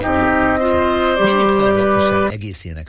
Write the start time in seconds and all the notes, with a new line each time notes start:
0.00 C4 D#4 G4 D#5
0.59 F4 C5
1.15 G3 G4 D5
1.75 B4